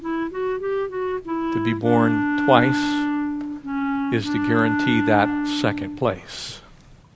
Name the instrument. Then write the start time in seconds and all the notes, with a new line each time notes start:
clarinet
0.00 E4
0.30 F#4
0.59 G4
0.89 F#4
1.25 E4
1.80 D4
3.61 C#4
4.21 D4